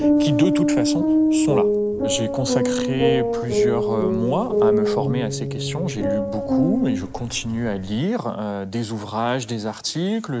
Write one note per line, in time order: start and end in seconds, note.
0.00 0.99 D4
0.99 1.47 D#4
1.47 1.97 G#3
1.99 2.47 C#4
2.47 2.97 B3
2.99 3.49 A#3
3.49 3.99 G#3
3.99 4.49 F#3
4.49 4.98 G#3
4.98 5.98 C#3
6.00 6.48 C#4
6.48 6.98 C4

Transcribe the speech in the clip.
qui de toute façon sont là? J'ai consacré plusieurs mois à me former à ces questions. J'ai lu beaucoup et je continue à lire euh, des ouvrages, des articles.